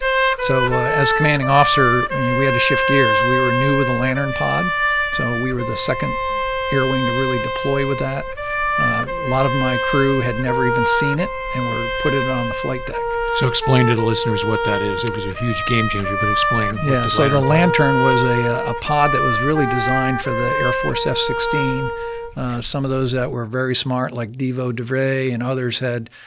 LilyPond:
\new Staff \with { instrumentName = "oboe" } { \time 4/4 \tempo 4 = 86 c''8 b'8 a'4 d''4 c''4~ | c''2 d''2 | c''1 | d''4 c''2 ais'4 |
c''2~ c''8 ais'4 a'8 | ais'2 dis''4 d''4 | dis''4 ais'2 d''4 | g'4 c''4 ais'2 | }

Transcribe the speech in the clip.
So, uh, as commanding officer, I mean, we had to shift gears. We were new with the LANTIRN Pod, so we were the second air wing to really deploy with that. Uh, a lot of my crew had never even seen it and were put it on the flight deck. so explain to the listeners what that is. It was a huge game changer, but explain. what Yeah, so the. LANTIRN was a, a pod that was really designed for the Air Force F 16. Uh, some of those that were very smart, like Devo DeVray and others, had